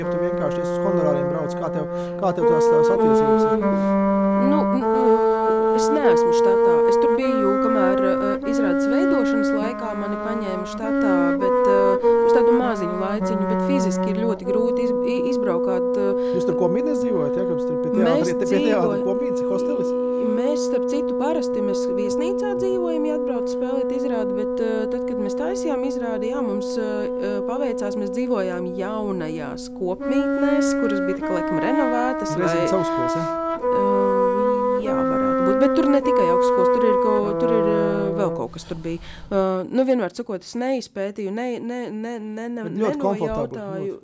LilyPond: \new Staff \with { instrumentName = "bassoon" } { \time 4/4 \tempo 4 = 50 f2 ais8 a8 g4 | a4 ais4 c'4 cis'4 | gis4 cis'8 b8 ais8 gis8 fis4 | b1~ |
b1~ | b1~ | b4 cis'4 dis'4 e'4 | b4 c'4 b4 e4 | }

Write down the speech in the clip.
jeb tu vienkārši esi uz honorāriem brauc, kā tev, kā tev tās, tās attiecības ir? Mm, Nu, n- es neesmu štatā. Es tur biju, kamēr uh, izrādes veidošanas laikā mani paņēma štatā, bet uh, uz tādu maziņu laiciņu, bet fiziski ir ļoti grūti izbraukāt. Uh, Jūs tur kopmīnēs dzīvojat, ja? Kāpēc tur pie Mēs teātra, dzīvo- kopmīnes, hostelis? Mēs, starp citu, parasti mēs viesnīcā dzīvojam, ja atbrauc spēlēt izrādi, bet uh, tad, kad mēs taisījām izrādi, jā, mums uh, uh, paveicās, mēs dzīvojām jaunajās kopmītnēs, kuras bija tā kā laikam renovētas. Reizē savus skolas, ja? Uh, jā, varētu būt. Bet tur ne tikai augstskolas, tur ir, ko, tur ir uh, vēl kaut kas. Tur bija. Uh, nu, vienmēr sakot, es neizpētīju, ne, ne, ne, ne, ne, nenojautāju.